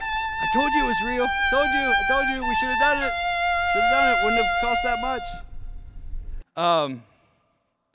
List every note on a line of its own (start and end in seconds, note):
0.00 1.18 A5
1.18 2.38 G5
2.41 3.00 A5
3.00 5.40 F5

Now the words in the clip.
I told you it was real. Told you. I told you we should have done it. Should have done it. Wouldn't have cost that much. Um,